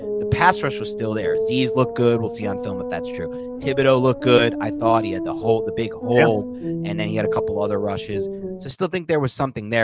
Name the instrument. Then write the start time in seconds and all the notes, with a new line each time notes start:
tuba
0.00 G#3
1.21 A3
1.79 A#3
2.41 B3
3.61 C#4
4.20 D4
4.81 E4
5.41 A3
6.01 B3
6.61 E3
7.20 A3
8.12 G3
8.41 F#3